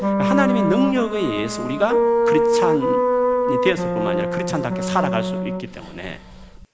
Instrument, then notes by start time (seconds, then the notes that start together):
bassoon
0.00 G3
0.94 G#3
1.87 A#3
2.79 B3
3.75 F3
4.68 F#3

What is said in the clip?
하나님의 능력에 의해서 우리가 크리스찬이 되었을 뿐만 아니라 크리스찬답게 살아갈 수 있기 때문에